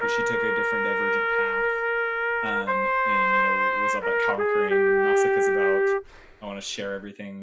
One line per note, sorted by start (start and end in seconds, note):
0.00 2.67 A#4
2.67 4.01 C5
4.02 4.36 A#4
4.38 4.70 G#4
4.70 6.05 G4